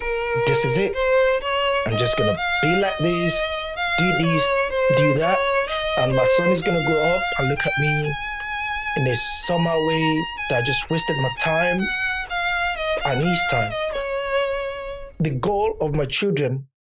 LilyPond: \new Staff \with { instrumentName = "violin" } { \time 4/4 \tempo 4 = 127 ais'2 c''4 cis''4 | dis''4 f''4 dis''2 | f''4 cis''4 c''4 cis''4 | dis''4 c''4 f''2 |
g''4 gis''2. | ais''2 gis''4 ais''4 | gis''4 fis''4 f''4 dis''8 f''16 fis''16 | f''4 dis''8 cis''2~ cis''8 | }